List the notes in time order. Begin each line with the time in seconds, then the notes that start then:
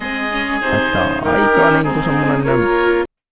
0.00 G#3 C4 G#4 D#5
0.30 C#4
0.61 C3 D#4 C5
0.91 C#3
1.22 D#3 G4 A#4
1.53 C#4
1.81 G#2 C4 D#4 G#4
2.43 A#3 F4 A#4 C#5